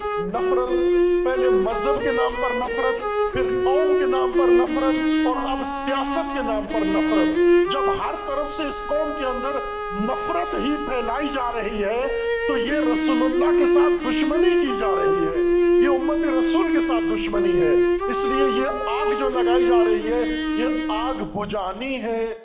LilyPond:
\new Staff \with { instrumentName = "viola" } { \time 4/4 \tempo 4 = 90 gis'8 fis'8 f'4 fis'8 gis'8 ais'8 b'8 | ais'8 gis'8 fis'4. f'8 dis'4 | cis'2 dis'4 f'8 g'8 | gis'1~ |
gis'2 ais'4 dis'4 | f'4 dis'8 f'8 g'4 f'4 | e'2 f'4 g'4 | gis'4 f'4 dis'2 | }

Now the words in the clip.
نفرت، پہلے مذہب کے نام پر نفرت، پھر قوم کے نام پر نفرت، اور اب سیاست کے نام پر نفرت۔ جب ہر طرف سے اس قوم کے اندر نفرت ہی پھیلائی جا رہی ہے، تو یہ رسول اللہ کے ساتھ دشمنی کی جا رہی ہے۔ یہ امت رسول کے ساتھ دشمنی ہے۔ اس لیے یہ آگ جو لگائی جا رہی ہے، یہ آگ بجانی ہے